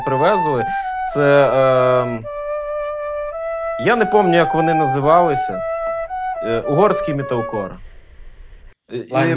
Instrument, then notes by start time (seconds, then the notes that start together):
flute
0.00 A5
0.57 G5
0.82 F#5
1.09 E5
2.22 D5
3.32 E5
3.89 F#5
4.42 G5
4.99 F#5
5.51 E5
6.07 F#5
6.34 E5
6.62 D5
7.18 C#5